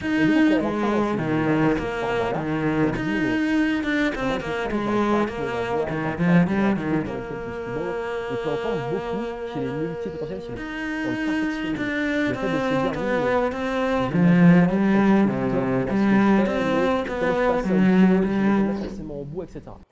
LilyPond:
\new Staff \with { instrumentName = "cello" } { \time 4/4 \tempo 4 = 102 dis'4 gis4 dis4 ais4 | dis4 dis'4. d'8 c'8 ais8 | gis4 ais4 dis8 f8 g8 dis8 | ais1~ |
ais2 dis'2 | d'4 c'4 b4 c'4 | f4 g4 c4 g4 | c'4 b4 fis4 g4 | }